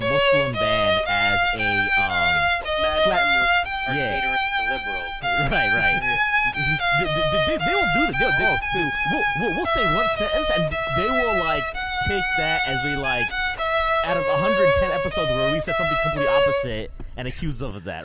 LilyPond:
\new Staff \with { instrumentName = "violin" } { \time 4/4 \tempo 4 = 115 cis''4 dis''4 f''4 g''4 | f''4 dis''4 f''4 g''4~ | g''2 f''8 g''4 gis''8~ | gis''8 g''8 f''8 dis''4 f''4 g''8~ |
g''8 gis''2 e''4 dis''8~ | dis''8 e''2 fis''4.~ | fis''4 gis''8 fis''8 e''4 cis''4~ | cis''4 dis''4 e''4 cis''4 | }